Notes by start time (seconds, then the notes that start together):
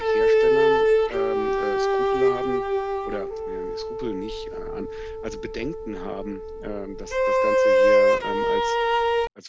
0.00 A4
1.12 G4
3.29 A4
7.11 C5
8.20 A#4